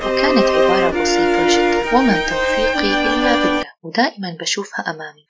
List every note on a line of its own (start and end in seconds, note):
0.00 0.90 C4
0.00 0.92 G4
0.00 0.91 C5
0.00 0.91 D#5
0.90 1.80 D4
0.90 1.83 F4
0.90 2.27 A#4
0.90 1.85 F5
1.83 2.73 D#4
1.83 2.74 D#4
1.83 3.63 G5
2.29 2.74 C5
2.73 3.63 B3
2.73 3.63 D4
2.73 3.63 D5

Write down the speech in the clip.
وكانت عبارة بسيطة جدا. وما توفيقي إلا بالله ودائما بشوفها أمامي.